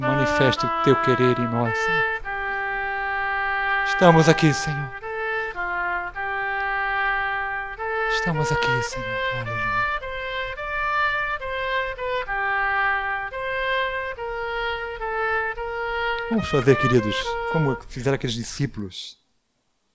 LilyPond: \new Staff \with { instrumentName = "oboe" } { \time 4/4 \tempo 4 = 108 d'4 e'2 a'4 | g'1~ | g'4 a'4 f'4 g'4~ | g'2 a'4 ais'4 |
c''4 d''4 c''4 d''4~ | d''8 c''4 b'8 g'2 | c''4. ais'4. a'4 | ais'4. dis''8 d''8 c''8 ais'4 | }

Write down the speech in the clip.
manifeste o Teu querer em nós, Senhor. Estamos aqui, Senhor. Estamos aqui, Senhor. Aleluia. Vamos fazer, queridos, como fizeram aqueles discípulos